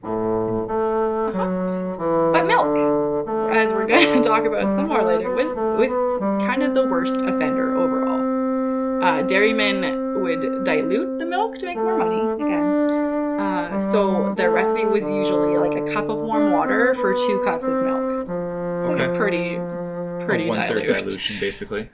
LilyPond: \new Staff \with { instrumentName = "bassoon" } { \time 4/4 \tempo 4 = 92 a,4 a4 fis4 e4 | d4 a4 d4 g8 a8 | b8 a8 b8 g8 c'2~ | c'1~ |
c'2 a4 d'4~ | d'4 g4 a4 d4~ | d4 d'8 c'8 b4 c'4 | f1 | }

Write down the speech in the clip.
Hmm. Uh huh. But milk, as we're going to talk about some more later, was was kind of the worst offender overall. Uh, dairymen would dilute the milk to make more money again. Uh, so the recipe was usually like a cup of warm water for two cups of milk. It's like a Okay. pretty, pretty one third dilute. dilution, basically.